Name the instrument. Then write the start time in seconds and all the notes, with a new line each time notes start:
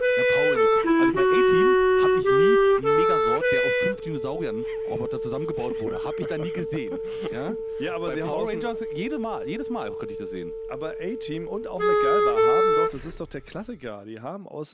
clarinet
0.00 B4
0.55 A4
0.84 E4
1.13 F#4
2.23 G4
2.82 A4
3.40 B4
3.94 A4
11.77 G#4
12.34 A4